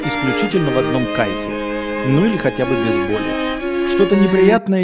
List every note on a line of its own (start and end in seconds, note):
0.00 0.50 A#3
0.00 0.50 D4
0.00 0.26 A#4
0.00 0.51 F5
0.26 0.50 G#4
0.50 0.99 D#3
0.50 2.62 D#4
0.50 1.00 G4
0.50 1.49 D#5
1.01 2.60 G#3
1.01 2.60 C5
1.49 4.09 G#5
2.60 3.09 C#4
2.60 3.09 F4
2.60 3.09 C#5
3.09 3.60 C4
3.09 3.59 D#4
3.09 3.59 D#5
3.59 4.10 C#4
3.59 4.10 F4
3.59 4.58 C#5
4.10 4.58 F#3
4.10 4.35 F#4
4.10 4.58 A#5
4.37 4.58 F4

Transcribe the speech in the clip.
исключительно в одном кайфе? Ну или хотя бы без боли. Что-то неприятное